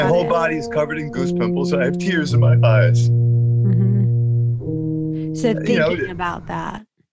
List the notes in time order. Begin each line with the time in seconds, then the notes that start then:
0.00 A#3
1.14 F3
2.29 A#2
4.63 D#3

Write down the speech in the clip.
Got whole it. body is covered in goose pimples. I have tears in my eyes. hmm So Uh, you know, thinking about that.